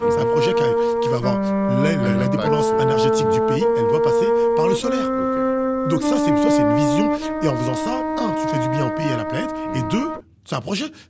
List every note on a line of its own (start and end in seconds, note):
0.00 1.18 A#3
1.21 2.41 G3
2.41 3.58 A3
3.58 4.78 A#3
4.81 5.99 C4
5.99 7.19 D4
7.19 10.19 D#4